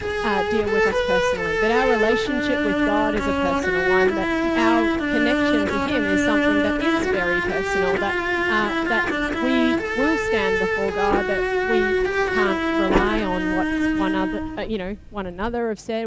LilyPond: \new Staff \with { instrumentName = "cello" } { \time 4/4 \tempo 4 = 132 gis'4. a'8 b'4 a'4~ | a'4 d'2 cis'4 | fis'4 e'2 d'4~ | d'8 cis'8 d'2 e'8 fis'16 f'16~ |
f'8 g'4 f'4. e'8 f'8 | d'8 e'4 a'2~ a'8 | gis'8 fis'2 g'8 fis'8 e'8~ | e'8 fis'16 e'16 dis'2. | }